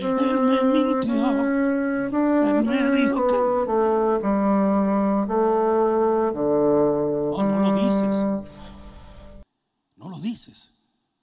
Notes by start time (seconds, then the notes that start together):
0.00 C4
1.06 C#4
2.11 D4
2.64 C#4
3.15 B3
3.66 A3
4.22 G3
5.27 A3
6.33 D3
7.35 G3